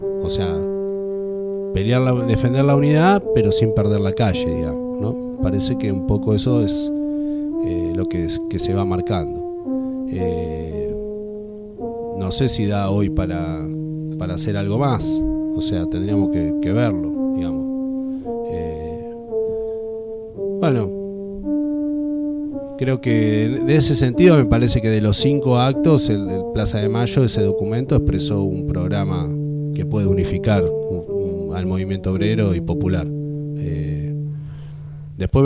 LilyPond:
\new Staff \with { instrumentName = "tuba" } { \time 4/4 \tempo 4 = 56 g2 c'8 b8 a4 | b4 c'4 d'4 e'4 | f'4 c'8 ais8 gis4 ais4 | dis2 dis'4 d'4 |
c'4 ais4 a4 g4 | d'4 cis'8 d'8 e'8 d'8 cis'8 a8 | d'8 ais8 g8 a8 d2 | g8 a8 g8 fis8 e8 d4. | }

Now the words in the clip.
O sea, pelear la- defender la unidad, pero sin perder la calle, digamos. ¿no? Parece que un poco eso es eh, lo que, se va marcando. Eh, no sé si da hoy para, para hacer algo más. O sea, tendríamos que, que verlo, digamos. Eh, bueno, creo que de ese sentido me parece que de los cinco actos, el, el Plaza de Mayo, ese documento expresó un programa que puede unificar un- un- al movimiento obrero y popular. Eh, después